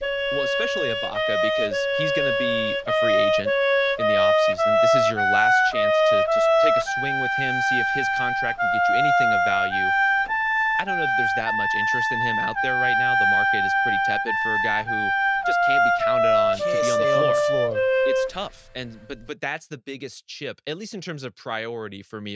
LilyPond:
\new Staff \with { instrumentName = "clarinet" } { \time 4/4 \tempo 4 = 105 cis''2 dis''4 cis''4~ | cis''4 dis''4 cis''4 dis''4 | e''4 fis''4 dis''4 e''4 | g''2. f''4~ |
f''4 g''4 a''4 g''4 | a''2 g''2~ | g''4 a''4 g''4 f''4 | e''4 d''2 c''4 | }